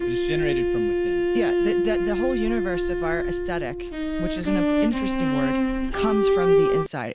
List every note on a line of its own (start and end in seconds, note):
0.00 3.91 F4
3.91 4.40 D#4
4.45 4.91 D4
4.91 5.90 C4
5.93 6.86 G4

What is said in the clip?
but it's generated from within Yeah, the the, the whole universe of our aesthetic, which is an interesting word, comes from the inside.